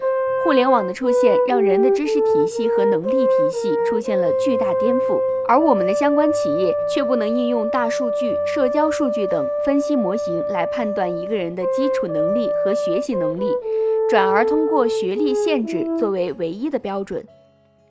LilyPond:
\new Staff \with { instrumentName = "horn" } { \time 4/4 \tempo 4 = 119 c''2 b'4 g'4 | a'4 ais'4 c''4 ais'4 | c''2. d''4~ | d''1~ |
d''1~ | d''2. c''4 | d''2 c''8 b'8 a'4~ | a'2 gis'4 e'4 | }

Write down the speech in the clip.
互联网的出现，让人的知识体系和能力体系出现了巨大颠覆，而我们的相关企业却不能应用大数据、社交数据等分析模型来判断一个人的基础能力和学习能力，转而通过学历限制作为唯一的标准。